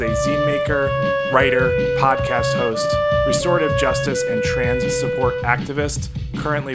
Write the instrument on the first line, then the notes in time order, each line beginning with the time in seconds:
clarinet
0.00 D5
0.68 C#5
1.36 B4
2.07 C#5
2.72 D5
3.40 C#5
4.10 B4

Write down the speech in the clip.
a zine maker, writer, podcast host, restorative justice, and trans support activist, currently